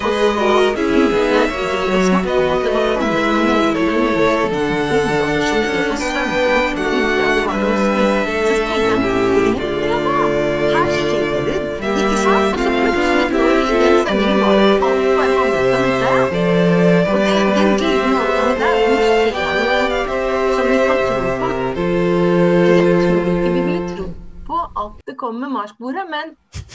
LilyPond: <<
  \new Staff \with { instrumentName = "violin" } { \time 4/4 \tempo 4 = 80 dis''4 e''2 dis''4 | e''4 cis''4 fis''2 | g''4 fis''4 e''2~ | e''8. d''2. e''16~ |
e''8. f''4 e''4 d''4 e''16~ | e''4.~ e''16 d''2 e''16~ | e''8. f''4 g''8. f''16 e''4~ e''16~ | e''4 c''2. | }
  \new Staff \with { instrumentName = "violin" } { \time 4/4 b'8 ais'8 gis'4 cis''4 b'4~ | b'4 a'2. | b'4 fis'4 b'4 a'4 | g'8. f'2. g'16~ |
g'8. f'4 g'8 a'8 b'4 c''16~ | c''2~ c''8. b'4 c''16~ | c''4.~ c''16 d''4 c''4~ c''16~ | c''8 ais'8 a'2. | }
  \new Staff \with { instrumentName = "viola" } { \time 4/4 gis'8 fis'8 e'8 dis'8 fis'2 | e'2 d'2~ | d'2.~ d'8. cis'16~ | cis'8. a2. ais16~ |
ais8. c'8 d'8 e'8 f'8 g'4~ g'16~ | g'4.~ g'16 a'4 g'4~ g'16~ | g'8. a'4 g'2~ g'16~ | g'4 f'2. | }
  \new Staff \with { instrumentName = "cello" } { \time 4/4 gis4 cis'8 b8 ais8 fis8 b8 a8 | gis4 a4 d4 d'8 cis'8 | b4 a4 g4 a8. a,16~ | a,8. d2. g16~ |
g8. a8 b8 c'4 g4 c'16~ | c'8. c4 f4 g4 c'16~ | c'16 b8 a4 b4 c'4~ c'16 | c4 f2. | }
>>